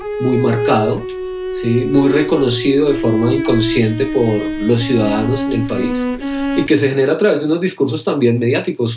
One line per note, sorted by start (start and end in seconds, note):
0.00 0.95 G#4
0.98 2.87 F#4
2.87 3.81 E4
3.81 4.77 D#4
4.77 5.70 C#4
5.70 6.17 B3
6.20 6.67 C#4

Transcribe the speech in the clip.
muy marcado, ¿sí? muy reconocido de forma inconsciente por los ciudadanos en el país y que se genera a través de unos discursos también mediáticos.